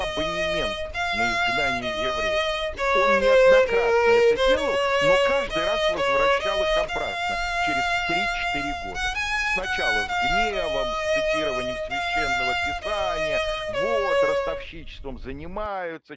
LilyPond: \new Staff \with { instrumentName = "violin" } { \time 4/4 \tempo 4 = 131 dis''2 f''2 | dis''2 cis''4 c''4 | ais'4. c''8 cis''2 | dis''4 cis''4 dis''4 f''4~ |
f''2.~ f''8 fis''8 | gis''4 fis''4 f''4 dis''4~ | dis''2 f''2 | dis''2 cis''2 | }